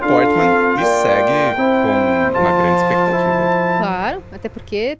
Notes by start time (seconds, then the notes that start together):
0.00 D4 F4 A4 F5
0.40 C4
0.77 A#3 D5 G5
1.56 C4 E4 C5
2.33 F3 F4 A5
3.12 E4